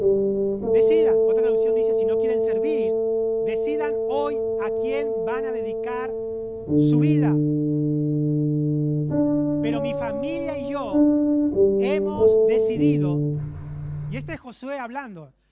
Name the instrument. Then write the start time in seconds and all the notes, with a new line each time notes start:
tuba
0.00 G3
0.62 A3
6.67 D3
9.10 D4
9.70 C#4
10.91 D4
11.53 G3
12.17 A3
12.75 D3